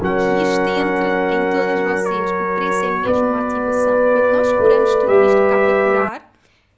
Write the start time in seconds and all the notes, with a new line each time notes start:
0.00 F#3 C#4 A#4 F#5
2.04 F#4 C#5
3.02 B3 B4 D5
4.58 A3
5.06 G3 G4 E5